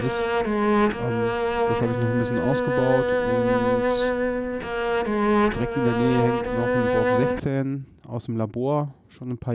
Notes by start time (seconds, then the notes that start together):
0.00 A#3
0.44 G#3
0.91 A#3
1.83 B3
4.62 A#3
5.05 G#3
5.52 A#3
6.44 B3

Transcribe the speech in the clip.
ist. Ähm, das habe ich noch ein bisschen ausgebaut und direkt in der Nähe hängt noch ein Borg 16 aus dem Labor, schon ein paar